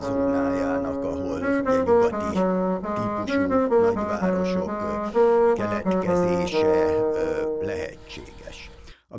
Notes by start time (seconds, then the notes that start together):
0.00 C#3
1.40 C#4
1.64 C4
1.85 A#3
2.11 G#3
2.33 F#3
2.82 G#3
3.26 C#4
3.48 C4
3.69 A#3
3.95 G#3
4.20 F#3
4.65 G#3
5.13 A#3
5.57 G#3
5.85 F#3
6.04 F3
6.50 D#3